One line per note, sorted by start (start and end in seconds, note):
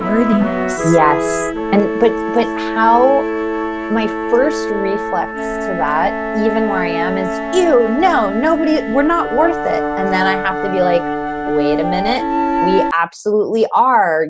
0.00 0.39 G#3
0.00 0.76 B3
0.00 0.38 E4
0.00 1.54 E5
0.40 0.74 F#3
0.40 0.78 F#4
0.74 1.50 E3
0.74 5.33 E4
0.74 1.54 G#4
1.53 9.12 A3
1.53 12.91 A4
1.53 5.35 C#5
5.33 9.13 C#4
5.33 9.14 E5
9.14 11.43 D3
9.14 12.17 D4
9.14 11.80 F#5
11.43 12.17 D4
11.81 12.15 G5
12.15 12.91 C#4
12.15 12.91 E4
12.15 12.91 A5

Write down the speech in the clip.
worthiness. Yes. And but but how my first reflex to that, even where I am, is ew, no, nobody, we're not worth it. And then I have to be like, wait a minute, we absolutely are.